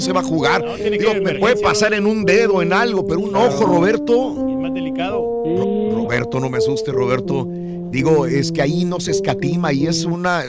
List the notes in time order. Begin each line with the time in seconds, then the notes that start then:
0.00 C4
0.39 A#3
0.78 G#3
1.12 G3
1.47 G#3
2.21 G3
3.62 D4
4.35 C4
5.09 A#3
6.52 A3
6.91 G3
7.24 F3
7.98 E3
8.68 F3
9.07 G3
9.40 F3
9.79 E3